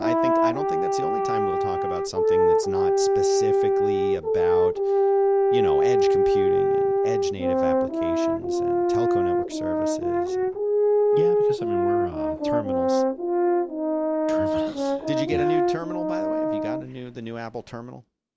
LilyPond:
\new Staff \with { instrumentName = "horn" } { \time 4/4 \tempo 4 = 114 e'4 g'2. | a'4 g'2. | a'4 g'2.~ | g'2 c'4 e'4 |
f'2 dis'4 f'8 fis'8 | gis'2 f'4 dis'8 d'8 | c'4 f'4 dis'2 | cis'8 dis'8 f'4 dis'2 | }